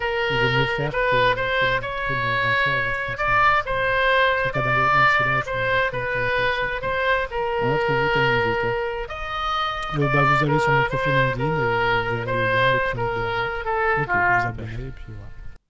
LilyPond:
\new Staff \with { instrumentName = "oboe" } { \time 4/4 \tempo 4 = 132 ais'2 b'4 c''4 | cis''2. d''4 | c''2 d''2 | c''4 b'2 c''4 |
ais'1 | dis''2 d''4 ais'4 | c''4 ais'2 c''4~ | c''8 ais'4. a'4 f'4 | }